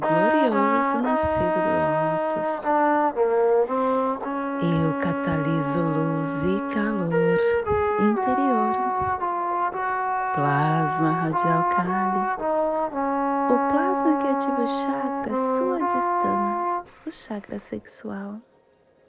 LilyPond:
\new Staff \with { instrumentName = "trombone" } { \time 4/4 \tempo 4 = 114 dis'4 cis'4 dis'2~ | dis'4 d'4 ais4 c'4 | cis'1~ | cis'4. ais'4 gis'4 fis'8~ |
fis'4. f'4 fis'4.~ | fis'4. f'4 fis'4 dis'8~ | dis'8 cis'2.~ cis'8~ | cis'4 c'4 f'2 | }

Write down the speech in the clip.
glorioso nascido do Lótus. Eu cataliso luz e calor interior. Plasma radial Kali. O plasma que ativa o chakra suadistana, o chakra sexual.